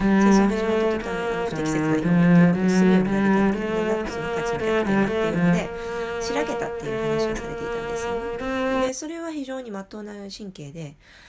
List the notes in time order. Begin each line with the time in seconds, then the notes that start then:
0.00 G3
0.49 A3
1.01 A#3
1.51 D#3
2.03 F3
2.54 F#3
3.06 G3
3.53 A3
4.09 A#3
4.60 A3
4.85 G3
5.07 A3
5.34 F3
5.59 A#3
6.84 A3
7.38 A#3
8.39 C4